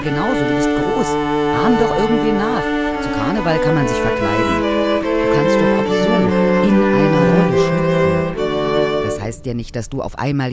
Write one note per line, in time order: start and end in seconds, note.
0.00 4.17 D4
0.00 0.84 D4
0.00 3.36 A4
0.00 4.19 F#5
0.84 2.51 D3
2.54 2.94 D4
2.94 3.35 C#4
3.35 3.77 B3
3.35 5.02 B4
3.78 4.18 A3
4.18 5.01 G#3
4.18 5.84 E4
4.18 4.61 E5
4.62 5.02 D5
5.02 5.42 A3
5.02 6.71 A4
5.02 5.86 C5
5.42 5.84 G3
5.84 6.68 F#3
5.84 7.51 D4
5.84 6.27 D5
6.29 6.68 C5
6.68 7.10 G3
6.68 8.35 G4
6.68 7.51 B4
7.10 7.50 F3
7.50 8.33 E3
7.50 8.34 G3
7.50 8.34 C5
8.34 9.19 D3
8.34 9.17 A3
8.34 9.18 F#4
8.34 9.21 D5